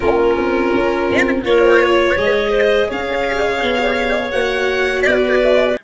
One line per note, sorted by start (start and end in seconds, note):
0.00 0.37 A#3
0.00 1.44 C#4
0.00 1.42 F4
0.00 1.42 A#4
0.37 0.73 C4
0.75 1.11 C#4
1.11 1.43 C4
1.43 2.15 A#3
1.43 2.16 F4
1.43 1.83 A#4
1.43 2.17 C#5
1.83 2.50 C#5
2.16 2.89 G#3
2.16 4.32 G#4
2.16 2.90 D#5
2.50 2.87 C5
2.88 3.62 C#4
2.88 5.05 C#5
2.88 4.30 F5
3.62 4.33 B3
4.30 5.05 A#3
4.30 5.77 F#4
4.30 5.03 F#5
5.04 5.77 B3
5.04 5.77 B4
5.04 5.76 D5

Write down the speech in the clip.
hope. And it's a story of redemption. And if you know the story, you know that the characters don't always